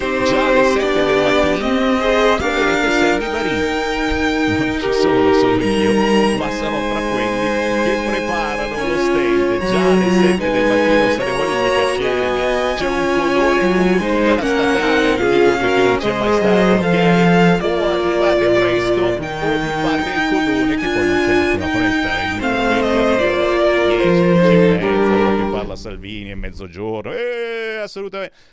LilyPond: <<
  \new Staff \with { instrumentName = "violin" } { \time 4/4 \tempo 4 = 75 c''4 d''4 dis''4 f''4 | g''2 ais'4 ais''4 | gis''1 | ais''4 gis''4 ais''4 gis''4~ |
gis''2 fis''4 f''4 | dis''4 f''4 d''2 | g''2 gis''4 g''4 | f''8 dis''8 d''4 c''4 ais'4 | }
  \new Staff \with { instrumentName = "violin" } { \time 4/4 g'2~ g'8 c''8 ais'4~ | ais'2 g'4 ais'4 | c''2. cis''4~ | cis''4 b'4 cis''4 dis''4 |
cis''4. c''8 ais'4 gis'8 ais'8 | c''2 ais'2~ | ais'1 | c''4. ais'4 a'8 g'4 | }
  \new Staff \with { instrumentName = "viola" } { \time 4/4 dis'4 d'4 c'8 gis'8 g'8 f'8 | dis'1~ | dis'2. f'4 | fis'8 f'8 dis'4 fis'2 |
f'4. dis'8 cis'8 dis'8 f'8 fis'8 | gis'4 a'4 f'2 | dis'2 f'4 dis'4 | c'4 f'4. dis'8 d'4 | }
  \new Staff \with { instrumentName = "cello" } { \time 4/4 c'4 b4 c'4 d'4 | dis'2. g4 | gis2. cis'4 | fis4 gis4 ais4 b4 |
cis'4 fis8 gis8 ais8 c'8 cis'4 | gis8 fis8 f4 ais4 ais,4 | dis4 dis'4 d'4 dis'4 | a4 ais4 f4 g4 | }
>>